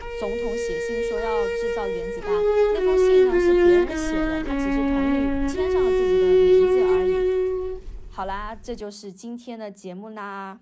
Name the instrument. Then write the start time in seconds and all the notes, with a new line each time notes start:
viola
0.00 A#4
2.22 G#4
2.77 F#4
3.30 F4
3.88 D#4
4.46 C#4
5.54 F#4